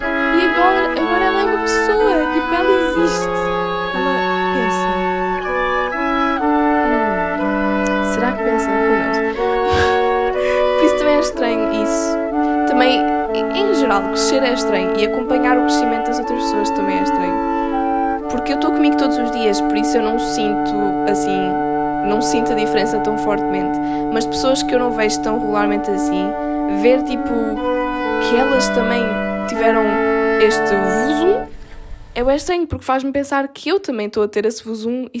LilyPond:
<<
  \new Staff \with { instrumentName = "flute" } { \time 4/4 \tempo 4 = 61 e''4 fis''2 gis''4 | a''4. gis''4 fis''8 e''4~ | e''4. fis''4 d''4 e''8~ | e''8 fis''4 e''2 fis''8~ |
fis''8 a''4. g''8 fis''4.~ | fis''1~ | fis''1~ | fis''4 e''2 fis''4 | }
  \new Staff \with { instrumentName = "oboe" } { \time 4/4 gis'4 cis''8 a'8 b'4~ b'16 cis''8.~ | cis''4. d''8 e''8 a'4 b'8~ | b'8 a'4 cis''4 b'4 a'8~ | a'1~ |
a'1~ | a'1~ | a'1 | b'2 a'2 | }
  \new Staff \with { instrumentName = "clarinet" } { \time 4/4 e'2 dis'8 e'8 gis'4 | fis'2 e'8 d'4.~ | d'8 cis'4 fis'2 e'8~ | e'8 d'4 cis'2 d'8~ |
d'8 e'8 d'8 e'4 d'4.~ | d'1~ | d'1~ | d'2 cis'4 a4 | }
  \new Staff \with { instrumentName = "bassoon" } { \time 4/4 cis'8 b8 a4 b4 f4 | fis4. b8 cis'8 d'4 g8~ | g8 a4 ais4 b4 cis'8~ | cis'8 d'4 a2 d'8~ |
d'8 cis'2 d'4.~ | d'8 d2.~ d8~ | d2 d'4. cis'8 | b8 a8 g4 a4 d4 | }
>>